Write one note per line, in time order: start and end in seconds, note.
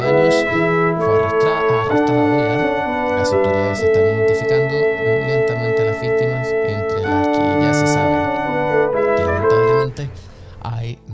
0.00 0.49 G#3
0.00 0.46 B3
0.00 0.49 E4
0.00 0.94 E5
0.46 0.97 E3
0.46 1.86 E4
0.46 0.96 G#4
0.96 1.89 A3
0.96 2.83 A4
0.96 1.89 C#5
1.89 2.60 D4
1.89 3.79 D4
1.89 3.30 F#5
2.61 2.84 C#4
2.83 3.30 B3
2.83 3.77 B4
3.30 3.77 G3
3.30 7.02 E5
3.77 7.05 A3
3.77 7.04 C#4
3.77 8.44 A4
7.02 8.92 D4
7.02 7.51 D4
7.02 8.90 F#5
7.51 7.98 D3
8.01 8.23 D4
8.23 8.47 C#4
8.44 8.69 B3
8.44 9.38 B4
8.69 8.93 A3
8.93 9.40 G#3
8.93 9.86 E4
8.93 9.27 E5
9.27 9.38 D5
9.40 9.87 A3
9.40 9.90 A4
9.40 9.90 C5